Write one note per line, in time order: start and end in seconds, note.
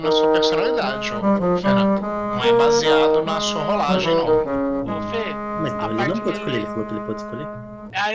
0.02 0.81 D#3
0.81 1.21 G#3
1.21 1.39 G3
1.39 1.59 F3
1.63 2.01 G3
2.01 2.41 G#3
2.42 2.82 A#3
2.83 3.23 D#3
3.25 3.86 G#3
3.87 4.03 F#3
4.03 4.23 E3
4.25 4.44 D#3
4.44 4.84 C#3
4.86 7.90 G#3